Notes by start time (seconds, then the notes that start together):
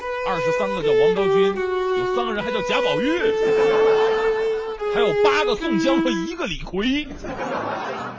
0.00 B4
0.80 A4
1.16 G4
1.56 F#4
2.39 B4
3.19 A4
4.77 G#4
5.60 E4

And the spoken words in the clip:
二十三个叫王昭君，有三个人还叫贾宝玉，还有八个宋江和一个李逵。